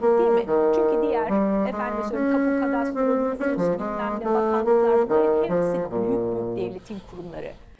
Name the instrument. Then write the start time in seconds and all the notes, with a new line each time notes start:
bassoon
0.00 A#3
0.46 D#3
1.28 G3
1.70 G#3
2.12 C#4
2.94 C4
3.39 C#4
3.57 F3
3.78 G#3
4.23 A3
4.64 A#3
5.08 D#3
5.48 F3
5.89 A#2